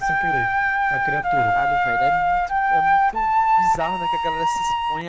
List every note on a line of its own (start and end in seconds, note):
0.00 1.23 G5
1.23 2.48 F5
2.49 3.11 G5
3.14 3.76 A5
3.78 5.01 A#5